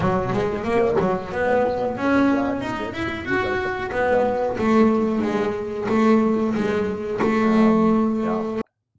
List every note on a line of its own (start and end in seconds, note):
0.00 0.33 F#3
0.33 0.63 G#3
0.63 0.96 A#3
1.00 1.32 F#3
1.32 1.97 B3
1.97 2.61 C#4
2.61 2.93 D#4
2.93 3.25 E4
3.25 3.90 F#4
3.91 4.57 B3
4.58 5.22 A3
5.22 5.87 G#3
5.89 6.54 A3
6.54 7.19 G#3
7.21 8.61 A3